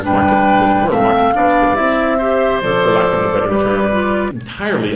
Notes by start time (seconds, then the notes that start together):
0.00 G3 D4 B4 G5
0.89 A3 C4 E5 F5
1.33 B3 D4 D5
1.74 C4 E4 E5
2.17 G4 C5
2.61 F3 A4 D5
3.47 G3 G4 B4
3.92 F4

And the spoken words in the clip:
a market there's a world market price that is I think for lack of a better term entirely